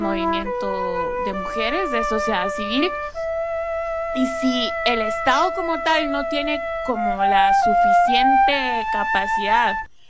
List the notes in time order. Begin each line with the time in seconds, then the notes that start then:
0.00 E4
0.44 B4
1.32 D5
3.13 E5
6.93 F5
7.17 G5
7.62 F5
8.07 G5
8.50 A5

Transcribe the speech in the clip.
movimiento de mujeres, de sociedad civil. Y si el Estado como tal no tiene como la suficiente capacidad